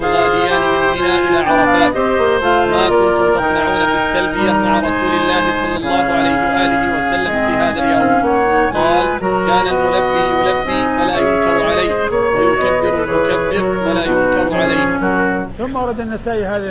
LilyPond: <<
  \new Staff \with { instrumentName = "flute" } { \time 4/4 \tempo 4 = 124 f''4 g''4 gis''4 g''8 f''8 | dis''4 f''8 dis''8 d''4 g''4~ | g''4 ais''4 gis''2 | f''2. dis''4 |
f''4 fis''4 gis''4 ais''4 | fis''2 gis''4 e''4 | dis''4 cis''4 dis''4 cis''4~ | cis''4 b'4 cis''4 ais'4 | }
  \new Staff \with { instrumentName = "oboe" } { \time 4/4 c''2. d''4 | c''2 ais'2~ | ais'2 c''2 | gis'1~ |
gis'4 cis''4 b'4 ais'4 | dis''2. cis''4~ | cis''8 c''8 cis''4. b'4. | ais'4 fis'4 gis'4 fis'4 | }
  \new Staff \with { instrumentName = "clarinet" } { \time 4/4 gis'4 g'4 f'4 d'4 | g'4 f'2 dis'4~ | dis'1 | cis'2. c'4 |
cis'4. dis'8 f'4 fis'4~ | fis'2 dis'4 gis'4~ | gis'4. fis'4 gis'16 a'16 gis'4 | fis'8 e'8 dis'4 cis'2 | }
  \new Staff \with { instrumentName = "bassoon" } { \time 4/4 f'4 e'4 f'4 b4 | c'8 ais8 a4 ais4 dis4 | dis'4 g4 gis2 | cis2. gis4 |
cis'8 c'8 ais4 gis4 fis4 | b2 c'4 cis'4 | gis4 ais4 b4 e4 | fis4 b,4 f4 fis4 | }
>>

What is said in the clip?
غاديان من منى إلى عرفات. ما كنتم تصنعون في التلبية مع رسول الله صلى الله عليه وآله وسلم في هذا اليوم؟ قال كان الملبي يلبي فلا ينكر عليه ويكبر المكبر فلا ينكر عليه. ثم ورد النسائي هذه